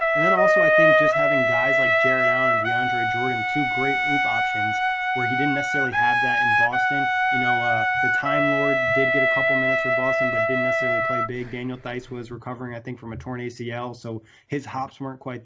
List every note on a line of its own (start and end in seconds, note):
0.00 0.37 E5
0.37 1.12 D#5
1.12 2.64 E5
2.64 5.91 F#5
5.92 6.69 G#5
6.71 8.24 F#5
8.24 11.31 E5